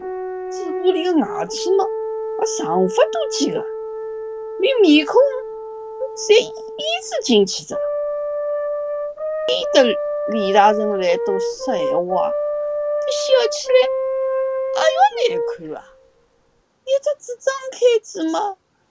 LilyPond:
\new Staff \with { instrumentName = "horn" } { \time 4/4 \tempo 4 = 123 fis'2~ fis'8 gis'8 a'4~ | a'1~ | a'1~ | a'2.~ a'8. d''16~ |
d''2~ d''8. dis''4 d''16~ | d''2~ d''8. ais'4 c''16~ | c''8. d''2.~ d''16 | c''2. ais'4 | }